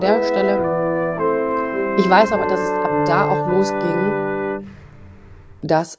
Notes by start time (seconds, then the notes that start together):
0.00 G#3 B3 E4 E5
0.59 E3 D5
1.16 A3 C4 C5
1.72 G3
2.31 F#3 D4 A4
2.89 D3
3.46 G3 G4 B4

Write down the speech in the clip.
der Stelle. Ich weiß aber, dass es ab da auch losging, dass